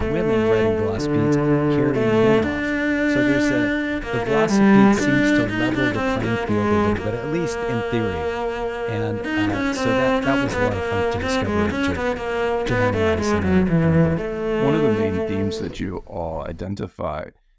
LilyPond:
\new Staff \with { instrumentName = "cello" } { \time 4/4 \tempo 4 = 123 a2 d2 | a4 d'2.~ | d'16 ais8 a8 g4 d'4 dis'8 d'16~ | d'16 c'8 ais8 gis4 ais4.~ ais16~ |
ais2. dis'8 cis'8 | c'4 cis'8 b8 ais4 c'8 gis8 | cis'8 b8 ais4 b8 a8 gis8 fis8 | e4 a2. | }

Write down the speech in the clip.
women riding velocipedes carrying men off. So there's a the velocipede seems to level the playing field a little bit, at least in theory. And uh, so that that was a lot of fun to discover and to to analyze in our in our book. One of the main themes that you all identify,